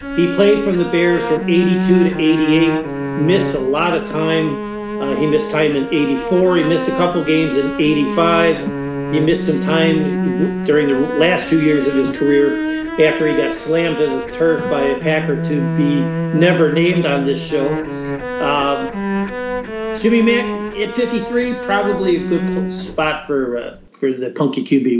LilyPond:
\new Staff \with { instrumentName = "cello" } { \time 4/4 \tempo 4 = 84 cis'4 ais4 fis4 dis4 | cis4 gis2. | ais4 c'4 cis'4 gis4 | cis4 fis2 b4 |
cis'4 dis'4 e'4 ais4 | b4 e2.~ | e8 dis8 cis8 b8 ais8 g8 b8 a8 | gis4 ais4 b4 fis4 | }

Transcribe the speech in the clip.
He played from the Bears from 82 to 88, missed a lot of time. Uh, he missed time in 84. He missed a couple games in 85. He missed some time during the last two years of his career after he got slammed to the turf by a Packer to be never named on this show. Um, Jimmy Mack at 53, probably a good spot for uh, for the punky QB.